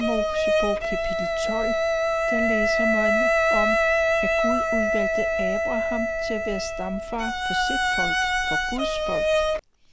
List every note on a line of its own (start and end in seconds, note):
0.00 0.80 D#5
0.80 7.18 E5
7.18 8.78 F#5
8.78 9.58 D#5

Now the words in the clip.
Mosebog kapitel 12, der læser man om, at Gud udvalgte Abraham til at være stamfar for sit folk, for Guds folk.